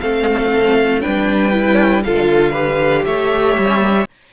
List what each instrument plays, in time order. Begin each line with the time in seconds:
0.00 cello A3, viola C4, violin A4 F5
1.01 cello G3, viola D4, violin B4 G5
1.51 viola E4
2.03 cello D3, viola F4, violin A4 F5
2.51 viola G4, violin B4
3.05 cello A3, violin C#5 E5
3.57 cello G3